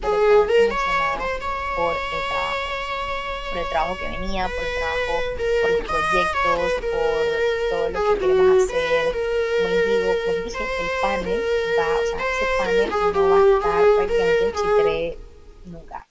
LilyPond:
\new Staff \with { instrumentName = "viola" } { \time 4/4 \tempo 4 = 128 gis'4 ais'8 cis''4 c''8 cis''4~ | cis''1~ | cis''4. b'2 ais'8~ | ais'8 dis''4 cis''8 b'8 ais'4.~ |
ais'4 gis'8 fis'4 b'4 ais'8~ | ais'2~ ais'8 c''4. | ais'2 c''4 ais'8 gis'8 | g'4 gis'4 ais'4 gis'4 | }